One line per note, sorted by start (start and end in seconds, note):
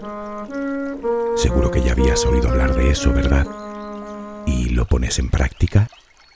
0.00 0.47 G#3
0.47 0.96 C#4
1.02 1.46 A#3
1.46 1.95 F3
1.96 2.45 A#3
2.47 2.95 C4
2.95 3.43 C#4
3.43 4.63 G#3